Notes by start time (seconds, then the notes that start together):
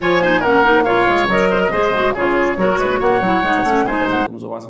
0.00 F3 F4 C#5 G#5
0.22 D#4 C5
0.39 A#3 C#4 A#4 F#5
0.64 D#4
0.83 F4 C#5 F5
1.08 G#3
1.27 F#3 A#4 D#5
1.50 C5
1.61 A#4
1.71 G#3 G#4 C5
1.93 F#4
2.14 C#3 F4 G#4 C#5
2.57 F#3 F#4 A#4
2.78 G#3 B4
2.99 A#3 C#5 F#5
3.20 F#3 E4
3.43 G#3 D#4
3.63 A3 C#4
3.85 G#3 D#4 C5 G#5
4.10 F#5